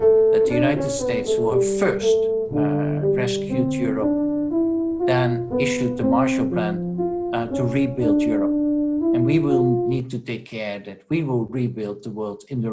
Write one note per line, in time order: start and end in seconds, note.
0.00 0.49 A3
0.50 0.75 D4
0.77 0.99 C#4
0.99 1.24 B3
1.25 1.50 A3
1.50 2.00 G3
2.00 2.50 A3
2.51 3.01 D3
3.01 3.49 G3
3.49 3.99 C4
4.01 4.50 D4
4.50 4.99 E4
4.99 5.49 F4
5.50 6.00 B3
6.01 6.50 C4
6.50 6.97 F3
6.97 7.47 F4
7.50 8.00 C#4
8.01 9.00 D4
9.00 9.48 E4
9.48 9.98 F4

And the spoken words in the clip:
that the United States, who have first uh, rescued Europe, then issued the Marshall Plan uh, to rebuild Europe. And we will need to take care that we will rebuild the world in the